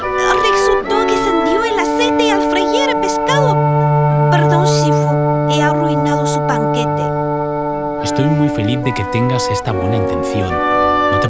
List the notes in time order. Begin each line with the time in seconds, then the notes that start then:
0.00 B3 F#4 B4 D5
0.42 G4
0.82 C#4 F#4 A4 E5
1.22 E4
1.64 D4 F#5
3.28 D3
8.03 D4
8.82 B3 B4
9.65 A#3 C#4 F#4
10.48 B3 D4 D5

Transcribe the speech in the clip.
resultó que se encendió el aceite al freír el pescado. Perdón, Shifu, he arruinado su banquete. Estoy muy feliz de que tengas esta buena intención. No te